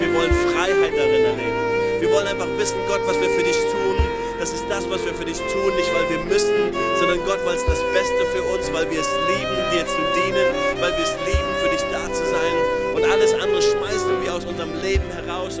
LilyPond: \new Staff \with { instrumentName = "violin" } { \time 4/4 \tempo 4 = 134 f'4. g'8 a'4 ais'4~ | ais'8 a'8 ais'2.~ | ais'1 | c''2 gis'4 cis''4 |
b'1 | cis''4 dis''4 cis''4 c''8 cis''8 | dis''4 cis''2 b'4~ | b'4 a'4 gis'4 fis'4 | }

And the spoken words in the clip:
Wir wollen Freiheit darin erleben. Wir wollen einfach wissen, Gott, was wir für dich tun. Das ist das, was wir für dich tun, nicht weil wir müssen, sondern Gott, weil es das Beste für uns, weil wir es lieben, dir zu dienen, weil wir es lieben, für dich da zu sein. Und alles andere schmeißen wir aus unserem Leben heraus.